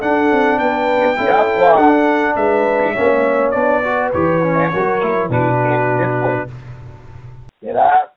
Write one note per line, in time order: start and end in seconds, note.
0.00 1.16 D4
0.00 0.31 D4
0.00 0.59 A4
0.00 0.58 F#5
0.31 0.59 C4
0.58 1.18 B3
0.58 1.17 B4
0.58 1.76 G5
1.16 1.77 C#4
1.16 1.75 E4
1.16 2.34 A4
1.76 2.95 D4
1.76 2.36 D4
1.76 2.35 F#5
2.35 2.94 G#3
2.35 2.92 B4
2.35 3.50 E5
2.92 3.53 C#4
2.92 3.80 C#5
2.98 3.54 A#3
3.50 4.13 B3
3.50 3.82 D4
3.50 4.09 D5
3.83 4.12 F#4
3.83 4.72 B4
4.13 4.72 E3
4.13 4.42 G4
4.13 5.30 C#5
4.42 4.71 C#4
4.72 5.29 F#3
4.72 5.01 F#4
4.72 5.31 A#4
5.01 5.30 E4
5.29 6.46 B2
5.29 6.47 D4
5.29 6.49 F#4
5.29 6.49 B4